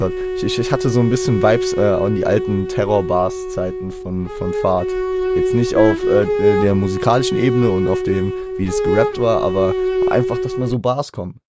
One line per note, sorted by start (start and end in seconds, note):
0.00 4.25 F#4
4.25 4.74 G#4
4.78 5.74 F#4
5.74 5.97 E4
5.97 6.22 F#4
6.23 6.67 G#4
6.67 8.63 F#4
8.67 9.12 G#4
9.12 10.71 F#4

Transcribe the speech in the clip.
hört. Ich, ich, ich hatte so ein bisschen Vibes äh, an die alten Terror-Bars-Zeiten von, von Fahrt. Jetzt nicht auf äh, der musikalischen Ebene und auf dem, wie das gerappt war, aber einfach, dass mal so Bars kommen.